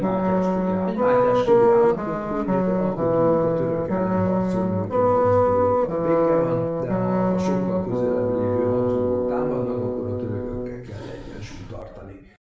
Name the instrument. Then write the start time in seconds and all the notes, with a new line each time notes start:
bassoon
0.00 F#3
0.95 B3
1.45 A#3
1.95 G#3
2.46 F#3
2.95 E3
3.89 F#3
4.89 B3
5.87 E3
6.89 F#3
7.87 B2